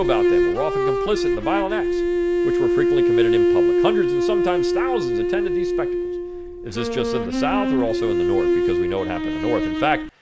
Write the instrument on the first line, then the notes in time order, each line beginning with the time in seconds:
viola
0.01 F4
0.55 G4
1.12 F4
1.42 E4
1.68 F4
6.74 A#3
7.30 C4
7.87 F4
8.95 D#4